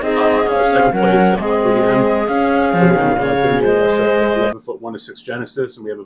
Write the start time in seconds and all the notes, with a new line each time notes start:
0.00 C4 D#4 G#4 D#5
0.46 C#4 F5
0.70 C4
0.92 F#3 C#4 A#4 F#5
1.37 G#3 C4 G#4 D#5
2.27 C#4 F5
2.73 F3
2.94 D#3
3.18 C#3 G#4 C#5
3.62 G#3 C5 D#5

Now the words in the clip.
Uh, second place, uh, ODM. ODM uh, donated us a 11 foot one to six Genesis, and we have a